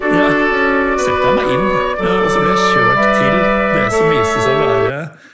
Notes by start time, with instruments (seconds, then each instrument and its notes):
0.00 bassoon D4, clarinet F#4, oboe A4, flute D5
0.50 bassoon C#4
0.97 bassoon B3, oboe B4
1.48 oboe C#5
1.97 bassoon F#3, clarinet A4, oboe D5
2.94 bassoon G3, clarinet B4, flute E5
3.89 bassoon A3, clarinet A4, oboe C#5
4.42 clarinet G4